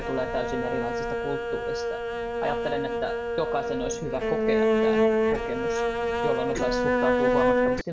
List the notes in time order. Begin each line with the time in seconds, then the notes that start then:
0.00 A#3
4.20 A3
5.35 A#3
6.58 B3